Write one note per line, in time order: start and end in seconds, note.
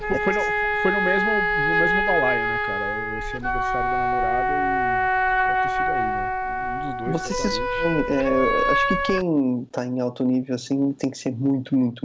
0.00 3.39 G#4
3.42 7.29 F#4
7.29 8.23 B4
8.23 9.20 C#5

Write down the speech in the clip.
foi, foi, no, foi no mesmo no mesmo balaio, né, cara? Esse aniversário da namorada e Pode ter sido aí, né? Um dos dois, Você certamente. Se, é, acho que quem tá em alto nível assim tem que ser muito, muito,